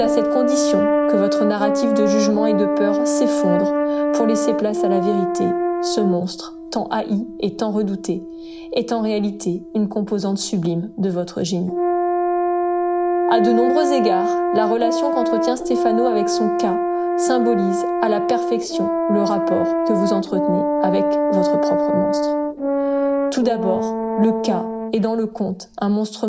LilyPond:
\new Staff \with { instrumentName = "horn" } { \time 4/4 \tempo 4 = 77 d'2 cis'4 d'4~ | d'2 f'2 | e'1~ | e'2. f'4~ |
f'2. e'4 | f'1 | e'2 d'2~ | d'4 cis'4 a2 | }